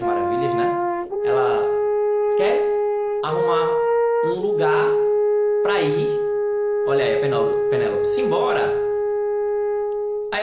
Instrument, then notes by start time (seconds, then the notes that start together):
horn
0.00 F4
1.10 G#4
3.28 A#4
4.37 G#4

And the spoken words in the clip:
Maravilhas, né? Ela quer arrumar um lugar para ir. Olha aí a Penélope, simbora. Aí